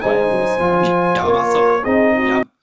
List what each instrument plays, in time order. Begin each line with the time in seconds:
0.00 tuba G#3, trombone D#4, horn C5, trumpet G#5
0.31 tuba F#3
0.58 tuba F3, trombone F4
1.23 tuba A#3, horn A#4, trumpet C#5
1.83 tuba C4, trombone D#4, horn G#4, trumpet D#5
2.15 horn F#4